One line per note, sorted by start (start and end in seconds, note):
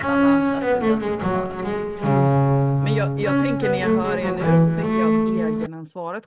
0.01 0.61 C#4
0.61 0.81 B3
0.81 1.01 A3
1.01 1.21 G#3
1.22 1.63 F#3
1.63 2.03 G#3
2.03 3.23 C#3
3.23 3.61 C#4
3.61 3.81 B3
3.83 4.02 A3
4.02 4.21 G#3
4.21 4.41 F#3
4.42 4.82 E3
4.82 5.62 A3